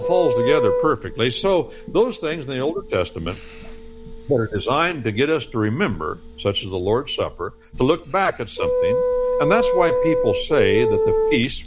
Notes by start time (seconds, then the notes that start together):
0.00 B4
0.94 A4
8.56 B4
10.49 A4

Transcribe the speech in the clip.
falls together perfectly. So those things in the Older Testament that are designed to get us to remember, such as the Lord's Supper, to look back at something, and that's why people say that the feast,